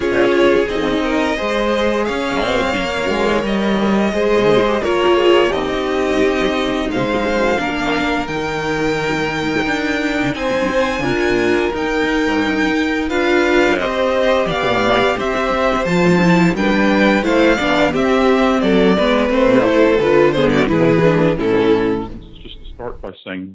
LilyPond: <<
  \new Staff \with { instrumentName = "violin" } { \time 4/4 \tempo 4 = 87 cis''4 dis''2 f''4~ | f''4 dis''2 cis''4 | dis''2 f''2 | g''2. gis''4~ |
gis''4 g''2 f''4 | dis''4 f''4 e''4 a''4 | g''4 f''4 e''4 d''4 | c''4 b'8 c''16 d''16 b'4 a'4 | }
  \new Staff \with { instrumentName = "violin" } { \time 4/4 gis'4. ais'8 c''4 cis''4~ | cis''2 c''4 ais'8 gis'8 | g'2 c''4 ais'4~ | ais'2. c''4 |
ais'2. b'4 | c''4 d''4 c''2 | b'4 c''8 d''8 g'4 a'8 b'8~ | b'8 a'4 gis'16 fis'16 gis'4 e'4 | }
  \new Staff \with { instrumentName = "viola" } { \time 4/4 f'4 dis'4 gis'2 | ais'2 gis'8. g'16 f'4 | dis'2. d'4 | dis'1 |
f'4 dis'2 f'4 | g'2. f'8 e'8 | d'4 e'8 d'8 c'4. b8 | c'8 e'8 f'8 b8 e'8 d'8 cis'4 | }
  \new Staff \with { instrumentName = "cello" } { \time 4/4 cis'4 c'4 gis4 cis'8 c'8 | ais8 gis8 g4 gis4 ais4 | c'2 gis4 ais4 | dis2 d'4 c'4 |
d'4 dis'2 d'4 | c'4 b4 c'4 f4 | g4 a8 b8 c'4 fis8 gis8 | a4 d4 e4 a,4 | }
>>